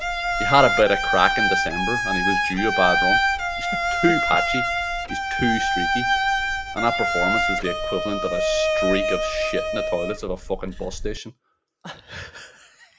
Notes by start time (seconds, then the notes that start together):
0.00 F5
0.85 G5
1.70 G#5
2.56 G5
3.38 F5
5.08 G5
6.76 F5
7.63 D#5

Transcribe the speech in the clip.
He had a bit of crack in December and he was due a bad run. He's too patchy. He's too streaky. And that performance was the equivalent of a streak of shit in the toilets of a fucking bus station.